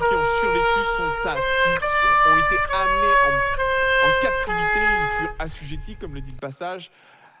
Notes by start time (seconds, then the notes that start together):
0.00 A#4
1.34 C5
1.81 D5
2.68 C#5
3.57 C5
4.47 G#4